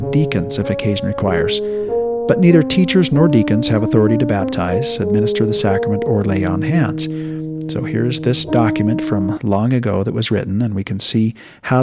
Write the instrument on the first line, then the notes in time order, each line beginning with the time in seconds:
tuba
0.00 C#3
0.61 C#4
1.25 G#3
1.88 A#3
2.49 C4
3.14 D4
3.76 D#4
4.06 D4
4.38 C4
4.68 A#3
5.00 G#3
5.65 A#3
6.23 D#3
8.47 D#4